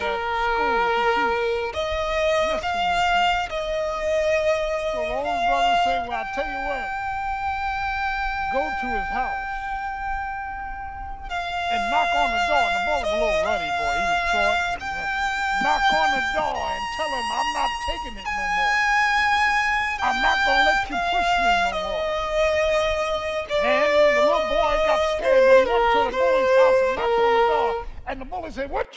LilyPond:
\new Staff \with { instrumentName = "violin" } { \time 4/4 \tempo 4 = 69 ais'2 dis''4 f''4 | dis''2 f''4 g''4~ | g''1~ | g''4 f''2 dis''8 f''8~ |
f''4 g''2 ais''4~ | ais''4 gis''2 g''4 | f''4 dis''2 d''4 | dis''4 c''8 ais'8 c''4 ais'4 | }